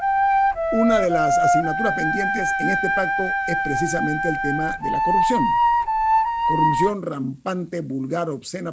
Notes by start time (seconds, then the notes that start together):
0.00 G5
0.54 E5
1.08 F5
1.61 G5
4.80 A5
5.30 A#5
5.85 A5
6.24 A#5